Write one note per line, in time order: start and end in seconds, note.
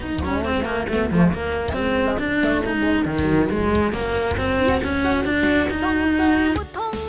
0.01 0.23 D#4
0.24 0.45 C#4
0.45 0.64 C4
0.64 0.86 A#3
0.88 1.10 A3
1.10 1.32 F3
1.33 1.73 A#3
1.73 2.16 C4
2.18 2.62 D4
2.65 3.05 D#4
3.05 3.49 D#3
3.50 3.92 G#3
3.92 4.36 A#3
4.37 4.81 C4
4.83 5.24 C#4
5.24 5.68 D4
5.70 6.57 D#4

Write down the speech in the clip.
我也经过，屹立到目前。一生之中，谁没痛